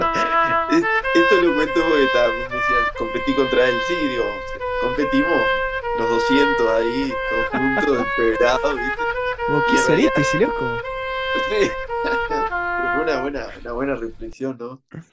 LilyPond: \new Staff \with { instrumentName = "oboe" } { \time 4/4 \tempo 4 = 144 e'2 a'8 c''4 b'8 | c''2 d''4 c''4~ | c''2. b'4 | c''2 ais'2~ |
ais'4 c''4 gis'4 cis''4 | c''8 ais'8 gis'8 ais'8 b'8 ais'4. | c''4 ais'4 c''2~ | c''8 ais'4 a'8 f'2 | }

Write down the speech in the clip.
Es- Esto lo cuento porque ta, vos me decías, competí contra él. Sí, digo, competimos los 200 ahí, todos juntos, entreverados, ¿viste? Vos, ¿qué sorete ese loco? Sí. Pero fue una buena, una buena reflexión, ¿no?